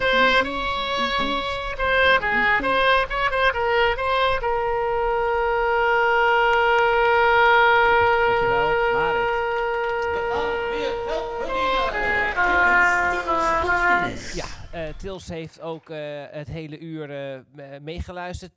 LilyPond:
\new Staff \with { instrumentName = "oboe" } { \time 4/4 \tempo 4 = 136 c''4 cis''2. | c''4 gis'4 c''4 cis''8 c''8 | ais'4 c''4 ais'2~ | ais'1~ |
ais'1~ | ais'1~ | ais'2 c''4 gis'4 | f'2 e'4 f'4 | }